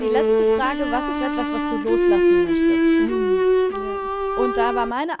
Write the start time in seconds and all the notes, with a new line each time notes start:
0.00 A3
0.62 D4
1.88 F4
2.46 E4
3.08 F#4
3.71 G4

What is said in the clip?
die letzte Frage, was ist etwas, was du loslassen möchtest? Mm, ja. Und da war meine